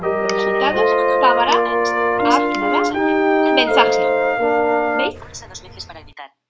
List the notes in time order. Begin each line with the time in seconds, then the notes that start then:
0.00 G3 G4 A#4 D#5
0.71 A3 F4 C5
1.45 A#3 A#4 D5
2.18 D4 F5
2.58 G#4
2.92 D#4 G4 G5
3.66 A3 C5 F5
4.37 A#3 D4 A#4